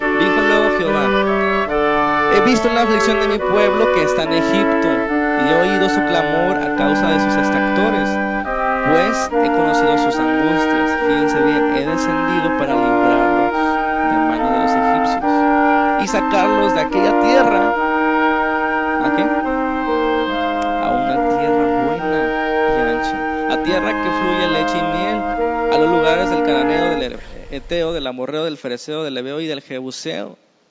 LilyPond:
<<
  \new Staff \with { instrumentName = "flute" } { \time 4/4 \tempo 4 = 71 d''4. e''8 fis''4 e''4 | d''4 e''4 fis''2 | g''2 dis''4 f''4 | g''2 gis''4 f''4 |
g''4 f''4 g''4 a''4 | f''4 g''2. | f''2 g''2 | gis''4 f''2. | }
  \new Staff \with { instrumentName = "oboe" } { \time 4/4 a'4 b'8 cis''8 d''4 cis''4 | b'4 a'2. | b'2 g'4 ais'4~ | ais'2 c''4 ais'4~ |
ais'4 a'4 ais'4 c''4 | ais'2. c''4~ | c''4 ais'2. | c''2 ais'4. gis'8 | }
  \new Staff \with { instrumentName = "clarinet" } { \time 4/4 fis'4 g'4 a'4. g'8 | fis'4 e'4 d'2~ | d'2 c'4 d'4 | dis'4 d'4 dis'4 f'4 |
dis'4 c'4 d'4 dis'4 | f'4 dis'2.~ | dis'4 d'4 dis'2~ | dis'2. d'4 | }
  \new Staff \with { instrumentName = "bassoon" } { \time 4/4 d'4 g4 d4 a4 | b4 cis'4 d'4 d4 | g2 c'4 ais4 | dis'4 ais4 c'4 d'4 |
dis'2 d'4 c'4 | d'4 dis'4. d'8 c'8 ais8 | gis4 ais4 dis2 | gis2 ais2 | }
>>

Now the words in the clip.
Dijo luego Jehová, he visto la aflicción de mi pueblo que está en Egipto y he oído su clamor a causa de sus extractores, pues he conocido sus angustias. Fíjense bien, he descendido para librarlos de mano de los egipcios y sacarlos de aquella tierra. ¿A qué? a una tierra buena y ancha, a tierra que fluye leche y miel, a los lugares del cananeo, del eteo, del amorreo, del fereceo, del ebeo y del jebuseo.